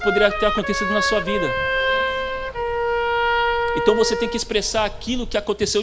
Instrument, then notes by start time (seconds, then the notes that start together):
oboe
0.00 F5
0.29 D#5
0.62 C#5
1.25 C5
2.54 A#4